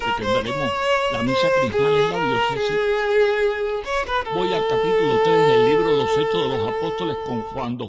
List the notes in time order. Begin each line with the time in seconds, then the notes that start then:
0.00 A#4
0.22 C5
0.46 C#5
1.26 C5
1.72 G#4
2.14 A#4
2.55 G#4
3.85 C#5
4.06 B4
4.24 A4